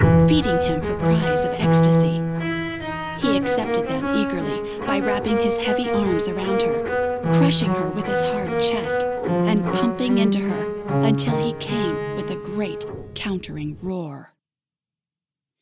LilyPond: \new Staff \with { instrumentName = "double bass" } { \time 4/4 \tempo 4 = 149 e4 b4 gis8 e8 b4 | e2 e'4 dis'4 | cis'8 b8 ais8 c'8 cis'4 gis4 | cis'8 b8 ais4 b8 ais8 gis4 |
ais4 b4 e4 fis4 | b4 ais4 b4 f4 | fis4 g4 gis4 cis4 | dis4 gis2. | }